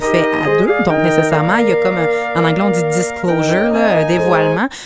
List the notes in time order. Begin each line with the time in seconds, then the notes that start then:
0.00 D#4 G4 A#4 D#5
0.43 G#3 G#4 C5
0.66 D5 F5
0.86 D#3 A#4 D#5 G5
1.30 A#3 D5 F5
3.27 D#4 D#5 G5
3.53 C#4
3.69 C4 D#4 G#5
3.93 A#3
4.15 G#3 C5